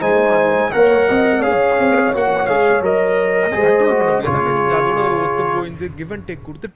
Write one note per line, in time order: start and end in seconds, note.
0.00 0.72 G#3
0.00 0.71 D#4
0.00 0.71 C5
0.00 0.71 G#5
0.71 1.09 A#3
0.71 1.42 A#4
0.71 1.08 C#5
0.71 1.42 F#5
1.08 1.44 C4
1.08 1.40 D#5
1.40 1.79 C#4
1.40 2.13 G#4
1.40 3.51 C#5
1.40 2.12 F5
1.79 2.14 C4
2.13 2.48 A#3
2.13 2.49 F#4
2.13 2.46 F#5
2.46 2.80 G#3
2.46 2.82 G#4
2.46 2.81 F5
2.80 3.51 F#3
2.80 3.52 A#4
2.80 4.24 D#5
3.52 4.25 G#3
3.52 3.88 G#4
3.52 4.24 C5
3.88 4.24 F#4
4.24 5.67 C#3
4.24 5.66 F4
4.24 5.65 G#4
4.24 5.65 C#5